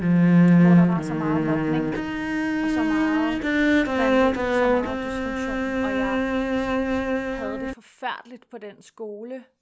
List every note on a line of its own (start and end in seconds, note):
0.00 0.95 F3
0.95 1.92 D#3
1.95 3.40 D#4
3.42 3.85 D4
3.85 4.34 C4
4.35 4.83 B3
4.86 7.73 C4